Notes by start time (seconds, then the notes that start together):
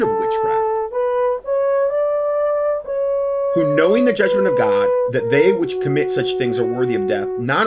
0.01 A4
0.91 B4
1.44 C#5
1.90 D5
2.84 C#5
4.18 B4
5.13 A#4
5.60 F#4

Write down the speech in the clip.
of witchcraft. Who, knowing the judgment of God, that they which commit such things are worthy of death, not